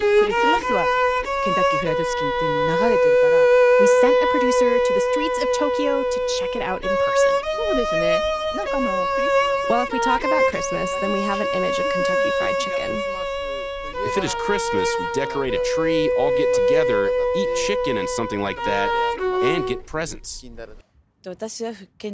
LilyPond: \new Staff \with { instrumentName = "violin" } { \time 4/4 \tempo 4 = 97 gis'8 ais'8 b'4 cis''4 b'4~ | b'1~ | b'2. cis''4 | dis''2 cis''2 |
ais'8 c''8 cis''2.~ | cis''2~ cis''8 b'8 ais'4~ | ais'4 b'2.~ | b'2 ais'4 fis'4 | }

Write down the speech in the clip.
クリスマスは ケンタッキーフライドチキンっていうの流れてるから We sent a producer to the streets of Tokyo to check it out in person. そうですね well, if we talk about Christmas, then we have an image of Kentucky Fried Chicken. If it is Christmas, we decorate a tree, all get together, eat chicken and something like that, and get presents.